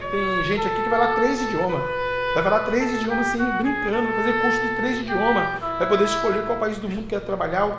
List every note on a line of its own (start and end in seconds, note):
0.00 0.56 C#5
0.56 1.67 A4
1.67 2.79 B4
2.79 3.07 A4
3.09 3.37 G4
3.37 3.64 F#4
3.64 3.91 G#4
3.91 5.03 A4
5.07 5.60 G4
5.60 6.72 E4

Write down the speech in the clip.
tem gente aqui que vai lá três idiomas. Vai falar três idiomas assim, brincando, vai fazer curso de três idiomas, vai poder escolher qual país do mundo quer trabalhar,